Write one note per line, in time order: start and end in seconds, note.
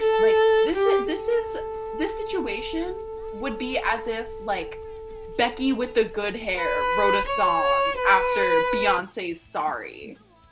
0.00 0.69 A4
0.74 1.06 G4
1.06 6.56 A4
6.56 7.25 B4
7.26 7.95 C#5
7.95 8.98 B4